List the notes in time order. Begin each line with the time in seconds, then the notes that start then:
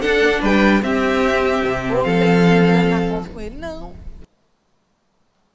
0.00 D4 A4 F#5
0.41 G3 B4 G5
0.82 C4 G4 E5
1.65 C3
2.02 F3 A4 F5